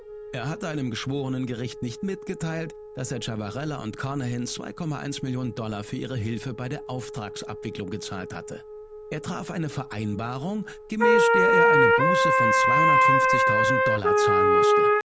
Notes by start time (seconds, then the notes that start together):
0.00 G#4
11.00 A#4
11.98 C5
14.04 G#4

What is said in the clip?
Er hatte einem geschworenen Gericht nicht mitgeteilt, dass er Chavarella und Carnahan 2,1 Millionen Dollar für ihre Hilfe bei der Auftragsabwicklung gezahlt hatte. Er traf eine Vereinbarung, gemäß der er eine Buße von 250.000 Dollar zahlen musste.